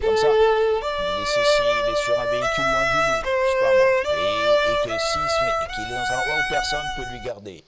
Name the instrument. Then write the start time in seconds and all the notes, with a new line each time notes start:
violin
0.01 A4
0.81 D5
2.42 E5
3.24 C5
4.04 D5
4.88 E5
5.68 F#5